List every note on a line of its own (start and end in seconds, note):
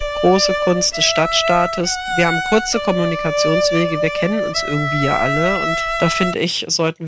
0.00 0.90 D5
0.92 1.82 E5
1.82 2.73 F#5
2.73 4.53 D5
4.53 6.34 E5